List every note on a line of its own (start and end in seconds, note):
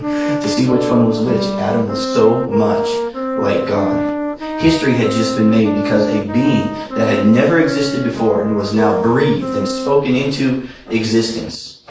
0.00 0.62 D4
0.64 1.25 D3
1.25 1.86 G3
1.86 2.49 C4
2.49 3.12 A#3
3.12 3.74 C4
3.74 4.36 D4
4.39 5.01 D#4
5.01 5.62 C4
5.62 6.25 D4
6.26 6.89 D#4
6.89 7.51 C4
7.53 8.14 C#4
8.14 8.75 G#3
8.75 9.38 A#3
9.39 10.02 C4